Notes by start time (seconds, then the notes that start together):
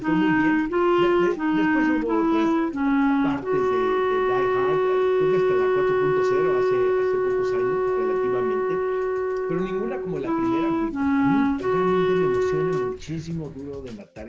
0.00 D#4
0.69 F4
1.35 D#4
2.05 E4
2.71 C#4
3.42 F#4
10.24 E4
10.91 C#4
11.59 F#4